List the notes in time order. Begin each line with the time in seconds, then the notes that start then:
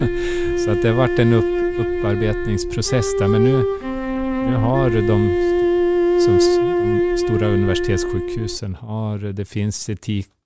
0.00 F4
2.84 G4
3.81 C4
4.74 F4